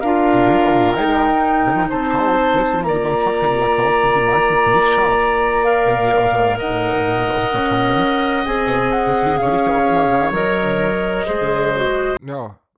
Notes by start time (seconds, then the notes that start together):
0.00 D4 F4 A#4 F5
0.94 D#4 G5
1.89 C4 C5 A5
2.83 A#3 F4 D5 A#5
5.63 A#4 F5
6.58 D#4 D#5 F#5
7.52 C#4
8.45 C4 G#4 G#5
8.91 F#5
9.37 C#4 C#5 F5
10.30 F#3 A#4 D#5
11.26 G#3 G#4 C5
11.75 F#4